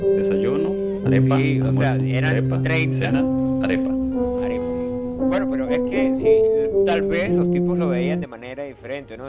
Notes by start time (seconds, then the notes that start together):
0.00 G3
1.04 C3
3.10 C4
4.14 B3
5.19 C4
5.66 B3
5.94 C4
6.22 A3
6.71 G3
7.27 F3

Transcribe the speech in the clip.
Desayuno, arepa, Sí, o sea, almuerzo, eran arepa, 30. cena, arepa. arepa. Bueno, pero es que si tal vez los tipos lo veían de manera diferente, ¿no?